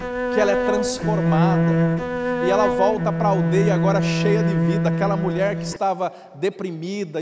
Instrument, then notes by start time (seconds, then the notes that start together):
cello
0.00 B3
1.02 E3
1.97 B3
2.97 E3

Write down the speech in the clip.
que ela é transformada. E ela volta para a aldeia agora cheia de vida, aquela mulher que estava deprimida,